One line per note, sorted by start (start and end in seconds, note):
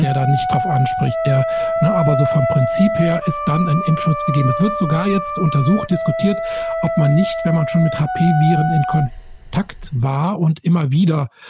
0.00 1.06 F#5
1.06 3.20 E5
3.20 5.88 D5
5.89 8.01 E5
8.01 9.08 F#5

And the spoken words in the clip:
der da nicht drauf anspricht. Der, ne, aber so vom Prinzip her ist dann ein Impfschutz gegeben. Es wird sogar jetzt untersucht, diskutiert, ob man nicht, wenn man schon mit HP-Viren in Kontakt Kontakt war und immer wieder